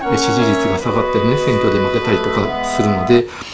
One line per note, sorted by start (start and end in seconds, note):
0.00 0.84 A#3
0.00 0.80 C#4
0.00 0.79 C#5
0.00 0.40 F#5
0.40 0.80 E5
0.79 2.01 B3
0.79 2.43 F#4
0.79 3.19 B4
0.79 2.41 D#5
2.01 2.40 A3
2.40 3.20 G#3
2.40 3.20 B3
2.40 3.20 E5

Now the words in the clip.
支持率が下がったりね選挙で負けたりとかするので